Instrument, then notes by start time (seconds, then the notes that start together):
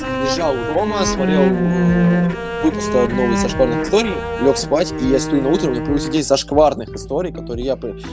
cello
0.00 C4
0.40 A#3
0.79 G#3
1.17 F#3
1.53 F3
2.33 A#3
2.71 G#3
3.12 G3
3.48 D#3
3.88 A#3
4.62 D#3